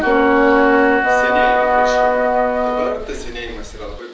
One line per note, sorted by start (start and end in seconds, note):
0.00 1.02 A#3
0.00 1.02 C#4
0.00 2.95 F#4
0.00 1.02 C#5
1.02 2.99 B3
1.02 2.98 D#5